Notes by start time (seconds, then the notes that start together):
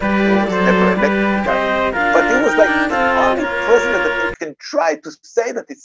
0.00 G3 G4 B4 D5
0.47 F#3 A4 C5
0.96 G3 G4 B4
1.46 C4 C5 D#5
1.92 D4 F4 A#4 F5
2.42 D#4 G5
2.67 D4
2.89 C4 F4 A4 F5
3.17 D#5
3.37 A#3 F4 A#4 C#5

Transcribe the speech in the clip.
He was never elected to that. But he was like the only president that you can try to say that it's